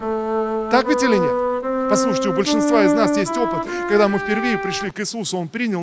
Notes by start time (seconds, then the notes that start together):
0.00 A3
0.83 B3
1.61 C4
2.44 D4
3.25 E4
3.66 F4
4.05 G4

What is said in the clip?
Так ведь или нет? Послушайте, у большинства из нас есть опыт, когда мы впервые пришли к Иисусу, Он принял